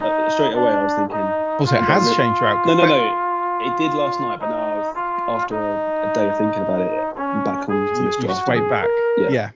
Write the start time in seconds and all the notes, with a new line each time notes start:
0.00 D#4
0.54 D4
1.12 D#4
1.65 F4
4.40 D#4
4.95 F4
5.50 D#4
7.17 C#4
7.68 G#4
8.28 F#4
8.55 G#4
8.80 A#4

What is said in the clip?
Uh, straight away, I was thinking. Also, it has changed your outcome. no, no, no. It did last night, but now I've after a, a day of thinking about it, I'm back on to You, this you draft. swayed back. Yeah. yeah.